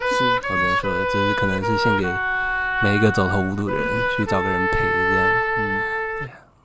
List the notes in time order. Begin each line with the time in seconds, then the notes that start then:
0.00 B4
0.42 C#5
0.82 B4
1.61 A#4
2.02 F#4
3.67 B4
4.26 A4